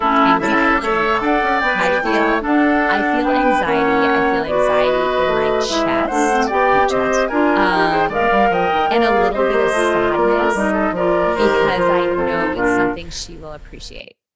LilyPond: <<
  \new Staff \with { instrumentName = "flute" } { \time 4/4 \tempo 4 = 148 a'4 e''2 fis''4 | g''2 fis''2 | g''4 fis''2 d''4 | dis''2 e''4 fis''4 |
g''4 dis''4 gis''4 g''4 | f''4 g''4 f''4 dis''4~ | dis''4 d''4 dis''4 d''4 | c''2. ais'4 | }
  \new Staff \with { instrumentName = "oboe" } { \time 4/4 e'4 a'4 cis''4 d''4~ | d''4 cis''4 a'2 | b'4 cis''2 b'4~ | b'2. c''4 |
d''4 c''4 ais'4. c''8 | d''4 dis''4 d''4 c''4~ | c''4 ais'4. a'8 ais'4~ | ais'2 a'4 f'4 | }
  \new Staff \with { instrumentName = "clarinet" } { \time 4/4 cis'4 e'4 a'2 | b'4 e'4 d'2~ | d'4 cis'2 fis'4~ | fis'2 e'4 d'8 c'8 |
g'2 f'4 g'8 gis'8 | ais'2~ ais'8 gis'8 g'4 | f'2 dis'4 f'4 | g'4 f'4. dis'8 d'4 | }
  \new Staff \with { instrumentName = "bassoon" } { \time 4/4 a4 cis'4 a4 d'8 cis'8 | b4 a4 d'2 | b4 ais2 b4~ | b4 a4 gis4 a4 |
b4 c'4 d'4 dis'4 | gis8 g8 f8 dis8 ais4 c'8 ais8 | a4 ais8 a8 g4 f4 | dis4 f4 f,4 ais,4 | }
>>